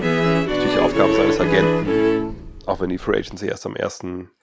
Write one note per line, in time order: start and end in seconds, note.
0.00 0.48 E3
0.00 0.23 B3
0.00 0.46 G#4
0.00 0.47 E5
0.23 0.45 C#4
0.46 0.91 B2
0.46 0.92 D4
0.46 0.69 F#4
0.46 0.91 D5
0.71 0.94 G#4
0.91 1.14 C#3
0.91 1.37 E4
0.91 1.39 A4
0.91 1.36 C#5
1.18 1.39 D3
1.37 1.85 E3
1.37 1.48 D4
1.37 1.85 G#4
1.37 1.85 B4
1.49 1.59 C#4
1.59 1.82 D4
1.83 2.33 A2
1.83 2.29 C#4
1.83 2.32 E4
1.83 2.31 A4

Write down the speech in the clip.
Natürlich die Aufgabe seines Agenten, auch wenn die Free Agency erst am 1.